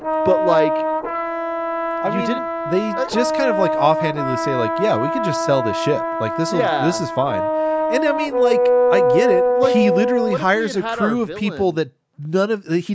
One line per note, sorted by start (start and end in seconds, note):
0.00 1.03 D#4
1.04 3.11 E4
3.14 4.15 D#4
4.15 7.26 E4
7.27 8.30 D#4
8.30 10.37 B3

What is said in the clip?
but like I you mean, didn't- they uh, just kind of like offhandedly say like, yeah, we could just sell this ship. Like this will Yeah. this is fine. And I mean, like, I get it. Like, he literally hires a had had our crew of people that none of he